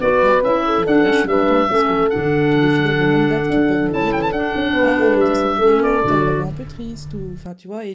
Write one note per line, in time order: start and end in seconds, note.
0.00 0.42 B3
0.00 0.42 F#4
0.00 0.64 B4
0.00 0.43 D5
0.42 0.84 C#4
0.42 0.85 E4
0.42 0.86 E5
0.65 1.29 A4
0.85 1.04 D4
0.85 1.26 D4
0.85 1.27 F#5
1.04 1.25 C#4
1.26 1.68 G3
1.26 1.68 D4
1.26 1.71 B4
1.26 2.09 E5
1.68 2.12 A3
1.68 2.10 C#4
1.68 4.75 A4
2.09 3.90 D4
2.09 3.89 F#5
2.15 3.49 D3
3.49 3.92 D4
3.90 4.31 C#4
3.90 4.32 E4
3.90 4.12 A5
4.12 4.21 G5
4.21 4.32 A5
4.31 4.52 D4
4.31 5.60 D4
4.31 5.16 F#5
4.55 4.72 C#4
4.72 4.93 B3
4.72 5.59 B4
4.98 5.16 A3
5.16 5.58 G3
5.16 5.82 E5
5.58 6.00 A3
5.58 6.02 C#4
5.58 6.43 A4
5.82 6.46 D5
6.03 6.46 D3
6.03 6.45 F#4